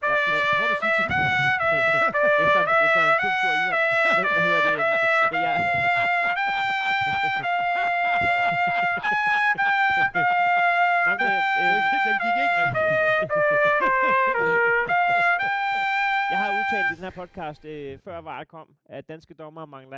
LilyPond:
\new Staff \with { instrumentName = "trumpet" } { \time 4/4 \tempo 4 = 113 d''4. e''8 fis''4 e''4 | d''4 e''4 fis''4 e''4 | d''4 e''4 f''2 | g''2 f''2~ |
f''4 gis''4 g''4 f''4~ | f''4 g''2 f''4 | dis''4 d''4 c''4 ais'4 | f''4 g''2. | }